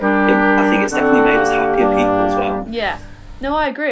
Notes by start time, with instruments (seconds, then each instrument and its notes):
0.00 bassoon G3, clarinet D4, oboe G4, flute A#4
0.89 bassoon D3, clarinet C4, oboe F#4, flute A4
1.33 clarinet A#3, flute G4
1.77 bassoon G2, oboe D4